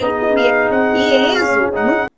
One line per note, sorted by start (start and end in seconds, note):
0.00 0.69 B3
0.00 1.38 D#4
0.00 2.08 G#4
0.00 0.36 D#5
0.36 0.70 F5
0.70 1.39 C4
0.70 1.34 F#5
1.34 1.72 C#4
1.34 2.08 C#4
1.34 1.69 F5
1.73 2.07 D#4
1.73 2.08 F#5